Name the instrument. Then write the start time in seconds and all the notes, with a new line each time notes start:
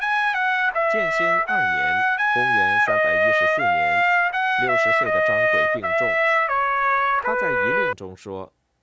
trumpet
0.00 G#5
0.34 F#5
0.74 E5
1.47 F#5
2.18 G#5
2.87 D#5
3.58 F5
4.32 F#5
4.68 E5
5.05 D#5
5.82 E5
6.48 C#5
7.24 B4